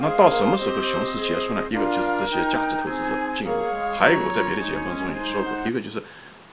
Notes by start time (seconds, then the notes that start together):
0.00 G#3 G#4 C5 F5
0.28 A#3
0.56 C4 G4 D#5
1.14 G#4
1.71 D4 F4 A#4 F5
2.29 D#4 G5
2.84 C4 G#4 G#5
3.41 A#3 G#4 C#5 F5
3.71 G#3
4.00 F#3 F#4 A#5
4.29 F4
4.56 G#3 D#4 G#5
4.86 C#4
5.13 D#4 C5
5.43 F#5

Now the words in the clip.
那到什么时候熊市结束呢？一个就是这些价值投资者进入，还有一个我在别的节目当中也说过，一个就是